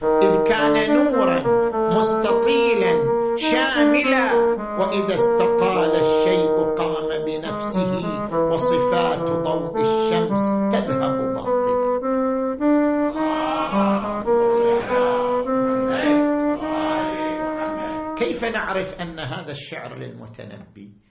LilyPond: \new Staff \with { instrumentName = "bassoon" } { \time 4/4 \tempo 4 = 105 dis4 d8 d'8 c'8 ais8 a4 | ais2 dis'8 d'8 c'8 ais8 | gis4 ais4 dis2~ | dis4 gis8 fis8 gis8 e8 b4 |
e4 a4 g4 c'4 | b4 c'4 d'4 dis'4 | g8 gis8 ais4 b4 c'4 | d'4 dis'2. | }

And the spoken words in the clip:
إذ كان نورا مستطيلا شاملا وإذا استطال الشيء قام بنفسه وصفات ضوء الشمس تذهب باطلا. كيف نعرف أن هذا الشعر للمتنبي